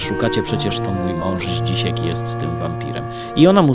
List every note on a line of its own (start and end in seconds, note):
0.00 0.46 D#3
0.00 0.46 D#4
0.00 0.46 F#4
0.00 0.93 A#4
0.46 0.69 D3
0.46 1.16 A#3
0.46 3.74 F4
0.70 0.93 A#2
0.94 1.41 F3
0.94 1.41 C5
1.16 1.39 A3
1.41 3.27 A#2
1.41 3.74 A#3
1.41 3.74 C#5
3.27 3.74 A#3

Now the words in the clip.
szukacie? Przecież to mój mąż Zdzisiek jest tym wampirem. I ona mu